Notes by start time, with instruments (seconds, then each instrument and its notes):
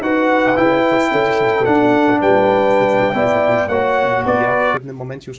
0.00 tuba D#4, trombone F#4, horn B4, trumpet F#5
0.55 trombone E4, tuba E4, trumpet G5
1.10 tuba C#4, horn A4
1.64 trombone D4, tuba D4, trumpet F#5
2.20 tuba G3, horn B4, trumpet G5
3.13 tuba B3, trombone E4, horn D5
3.68 tuba A#3, trombone F#4, horn C#5, trumpet F#5
4.25 tuba B3, horn B4, trumpet D5